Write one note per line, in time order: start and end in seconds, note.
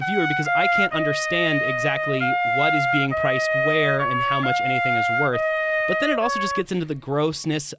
0.00 0.44 F#5
0.45 0.89 F5
0.91 2.20 D#5
2.20 3.08 F5
3.10 3.98 D#5
3.98 4.42 C#5
4.42 5.31 F5
5.32 6.20 D#5
6.20 6.64 C#5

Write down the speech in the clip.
viewer because I can't understand exactly what is being priced where and how much anything is worth. But then it also just gets into the grossness